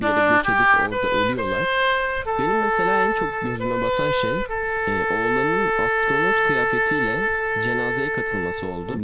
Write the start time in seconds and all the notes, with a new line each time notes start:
0.01 D4
0.43 G4
0.91 B4
1.37 C5
2.25 A4
3.59 B4
4.48 A4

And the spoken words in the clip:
bir yere göç edip orada ölüyorlar. Benim mesela en çok gözüme batan şey e, oğlanın astronot kıyafetiyle cenazeye katılması oldu.